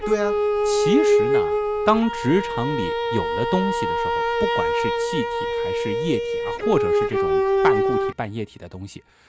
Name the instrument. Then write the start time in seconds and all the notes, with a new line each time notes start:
violin
0.00 G#4
2.02 A#4
6.60 G#4
7.11 G4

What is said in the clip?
对啊。其实呢。当直肠里有了东西的时候，不管是气体还是液体啊，或者是这种半固体半液体的东西，